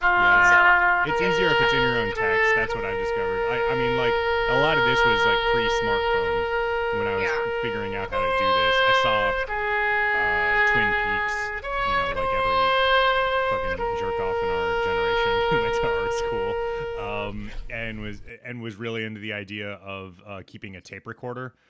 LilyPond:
\new Staff \with { instrumentName = "oboe" } { \time 4/4 \tempo 4 = 111 f'2 ais'2 | a'4 ais'2.~ | ais'1~ | ais'2. c''4~ |
c''4. gis'2~ gis'8~ | gis'4. cis''4 c''4.~ | c''4. ais'2~ ais'8~ | ais'1 | }